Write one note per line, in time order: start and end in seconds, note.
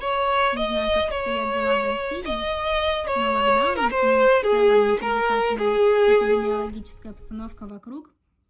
0.00 0.56 C#5
0.56 1.10 D#5
1.10 2.21 C#5
2.24 3.06 D#5
3.06 3.75 C#5
3.75 3.89 A#4
3.90 4.43 C5
4.43 4.98 G#4
5.01 5.57 A#4
5.58 6.69 G#4